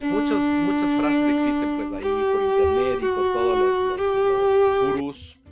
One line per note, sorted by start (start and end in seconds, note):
0.00 2.00 D4
2.02 3.02 G4
3.02 3.98 F#4
3.98 4.98 G4